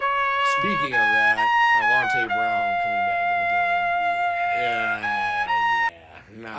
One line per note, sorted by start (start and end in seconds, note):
0.00 0.90 C#5
0.91 1.36 G#5
1.36 1.81 A#5
1.81 2.03 G#5
2.03 2.26 F#5
2.29 5.01 F5
5.01 5.46 G#5
5.47 5.89 A#5